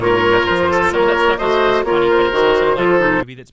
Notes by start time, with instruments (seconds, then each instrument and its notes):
0.00 bassoon A#3, clarinet F4, oboe A#4, flute C#5
0.45 bassoon F3, flute C5
0.71 oboe A4
0.92 bassoon A#3, oboe A#4, flute C#5
1.37 bassoon A3, clarinet F#4, oboe C5, flute D#5
1.83 bassoon A#3, clarinet F4, oboe A#4, flute C#5
2.10 flute C5
2.31 bassoon D#3, clarinet F#4
2.77 bassoon F3, clarinet F4, oboe A4
2.99 clarinet D#4